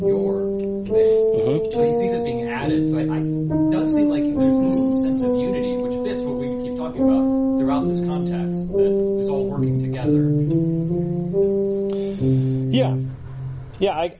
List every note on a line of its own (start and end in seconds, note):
0.00 0.87 G3
0.89 1.73 A3
1.73 2.60 A#3
2.62 3.49 D#3
3.50 3.91 D#4
3.91 4.35 D4
4.35 5.20 C4
5.20 6.94 B3
6.97 7.81 C4
7.81 8.68 F3
8.72 9.56 G3
9.56 10.00 C3
10.03 10.47 D3
10.47 10.89 E3
10.89 11.32 F3
11.32 12.19 G3
12.19 13.06 C3